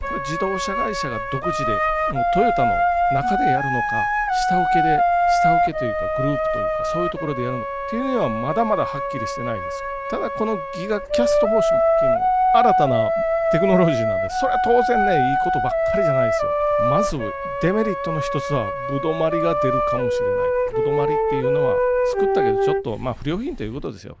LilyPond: \new Staff \with { instrumentName = "flute" } { \time 4/4 \tempo 4 = 84 cis''2 dis''4 f''4~ | f''8 fis''8 gis''4 fis''4 f''4 | dis''2 cis''2~ | cis''2.~ cis''8 d''8 |
e''4 fis''4 e''2 | fis''2 e''4 d''4 | cis''2. d''4 | b'4 a'4 b'4 g'4 | }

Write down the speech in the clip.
これ自動車会社が独自で、もうトヨタの中でやるのか、下請けで、下請けというかグループというか、そういうところでやるのかっていうのはまだまだはっきりしてないです。ただこのギガキャスト方式も新たなテクノロジーなんで、それは当然ね、いいことばっかりじゃないですよ。まず、デメリットの一つは、ぶどまりが出るかもしれない。ぶどまりっていうのは、作ったけどちょっと、まあ不良品ということですよ。